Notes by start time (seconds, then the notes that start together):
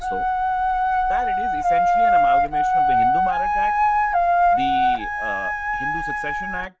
0.00 F#5
1.62 F5
2.49 F#5
3.31 G#5
4.13 F5
4.54 F#5
4.98 G#5